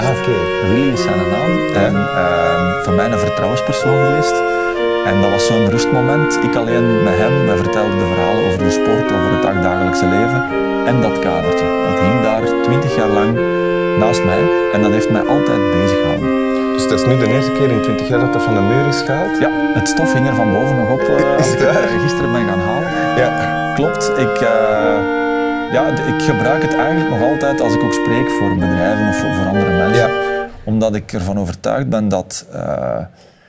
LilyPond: <<
  \new Staff \with { instrumentName = "clarinet" } { \time 4/4 \tempo 4 = 63 cis''4 dis''4 f''4 dis''4 | f''4 d''4 ais'4 c''4 | cis''4 dis''4 f''4 dis''4~ | dis''4 cis''4 c''2 |
d''4 dis''2 f''4 | g''2 gis''2 | g''4 f''2 g''4~ | g''8 gis''8 ais''4 gis''4 g''4 | }
  \new Staff \with { instrumentName = "violin" } { \time 4/4 ais'4 c''4 cis''4 c''4~ | c''4 ais'4 f'4 a'4 | ais'4 gis'8 fis'8 f'4 ais'4 | c''4 f'8 g'8 a'2 |
b'4 c''2 ais'4~ | ais'4 c''2 cis''4~ | cis''4 c''4 ais'2~ | ais'2 dis''4 d''4 | }
  \new Staff \with { instrumentName = "clarinet" } { \time 4/4 fis'2 gis'2 | f'2 d'4 f'4~ | f'4 dis'4 cis'2 | c'4 cis'8 dis'8 f'2~ |
f'4 g'4 gis'4 f'4 | dis'2 f'2 | ais4 gis'4 d'4 dis'4~ | dis'4 f'4 dis'4 g'4 | }
  \new Staff \with { instrumentName = "tuba" } { \time 4/4 fis4 f8 dis8 cis4 gis4 | a4 ais2 f4 | ais4 c'4 cis'4 g4 | a4 ais4 f4 f'8 dis'8 |
d'4 c'2 d'4 | dis'8 d'8 c'8 ais8 gis8 g8 f4 | dis4 gis4 ais4 dis4 | dis'4 d'4 c'4 ais4 | }
>>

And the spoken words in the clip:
Ah, oké. Willy is zijn naam. Ja. En voor mij een vertrouwenspersoon geweest. En dat was zo'n rustmoment. Ik alleen met hem, wij vertelden de verhalen over de sport, over het dagdagelijkse leven. En dat kadertje. Dat hing daar twintig jaar lang naast mij. En dat heeft mij altijd bezig gehouden. Dus dat is nu de eerste keer in 20 jaar dat dat van de muur is gehaald? Ja, het stof hing er van boven nog op eh, als ik het eh, gisteren ben gaan halen. Ja. Klopt. Ik, eh, ja, ik gebruik het eigenlijk nog altijd als ik ook spreek voor bedrijven of voor, voor andere mensen. Ja. Omdat ik ervan overtuigd ben dat eh,